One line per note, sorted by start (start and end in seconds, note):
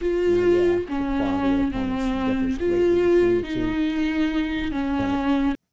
0.01 0.86 F4
0.88 1.71 C#4
1.71 2.57 C4
2.59 3.43 F4
3.43 4.71 D#4
4.71 5.55 C#4